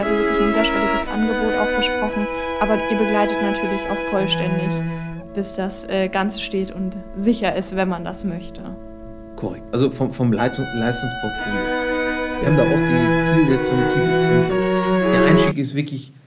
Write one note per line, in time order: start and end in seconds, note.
0.00 1.03 C#4
0.00 1.04 E4
0.00 0.53 G#4
0.00 1.05 E5
0.53 1.05 A#4
1.04 2.07 B3
1.04 2.07 D#4
1.04 5.16 B4
1.04 2.10 F#5
2.07 4.14 E4
2.07 11.38 E4
2.07 5.21 G#5
4.18 5.19 E3
5.16 11.38 A3
5.16 11.37 C#5
5.16 10.37 E5
10.37 12.44 F#5
11.38 12.41 B3
11.38 12.43 D#4
11.38 14.48 B4
12.41 13.44 E3
12.41 13.45 E4
12.41 13.49 G#5
13.45 13.97 D#3
13.45 15.00 F#4
13.45 14.49 F#5
13.97 14.48 E3
14.48 15.51 F#3
14.48 15.00 A#4
14.48 15.51 C#5
15.01 15.51 E4
15.01 15.51 G#4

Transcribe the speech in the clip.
also wirklich ein niederschwelliges Angebot auch gesprochen. Aber ihr begleitet natürlich auch vollständig, bis das äh, Ganze steht und sicher ist, wenn man das möchte. Korrekt. Also vom, vom Leistungsportfolio. Wir haben da auch die Zielsetzung Keep it simple. Der Einstieg ist wirklich